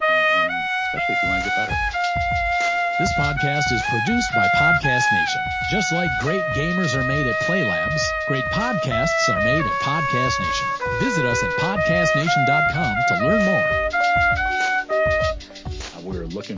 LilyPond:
\new Staff \with { instrumentName = "trumpet" } { \time 4/4 \tempo 4 = 125 dis''4 fis''4 f''4 fis''8 gis''8 | f''2. fis''4 | gis''8 fis''8 f''4 gis''4 fis''4~ | fis''4 dis''2.~ |
dis''2~ dis''8 e''4 dis''8 | cis''2~ cis''8 b'4.~ | b'8 dis''4 f''4 fis''8 f''8 dis''8~ | dis''4 f''4 fis''4 dis''4 | }